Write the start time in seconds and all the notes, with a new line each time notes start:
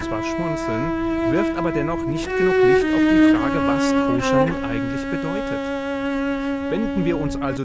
0.00 E4
2.25 F#4
2.80 D#4
3.37 C#4
4.20 C4
4.50 C#4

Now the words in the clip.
zwar schmunzeln, wirft aber dennoch nicht genug Licht auf die Frage, was Koscher nun eigentlich bedeutet. Wenden wir uns also